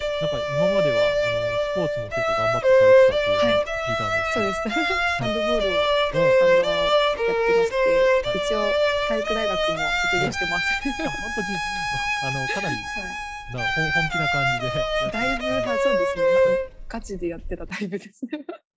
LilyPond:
\new Staff \with { instrumentName = "violin" } { \time 4/4 \tempo 4 = 115 d''1 | e''4 c''4 d''4 e''4~ | e''4 f''4 dis''8. d''4 c''16~ | c''8. d''4 ais'4 c''4 d''16~ |
d''4.~ d''16 dis''4 f''4 g''16~ | g''8. gis''2.~ gis''16~ | gis''2 g''4 f''4 | dis''4 f''8 dis''8 cis''4 c''4 | }